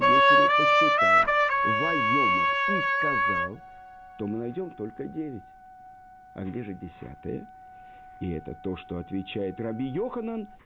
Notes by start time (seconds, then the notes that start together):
0.00 C#5
0.48 D5
0.98 E5
1.27 D5
1.49 C#5
3.51 F#5